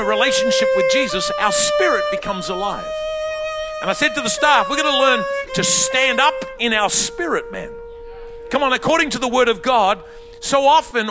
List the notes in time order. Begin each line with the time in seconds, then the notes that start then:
0.00 C5
1.09 D5
2.22 D#5
4.37 C#5
5.47 C5
6.57 A#4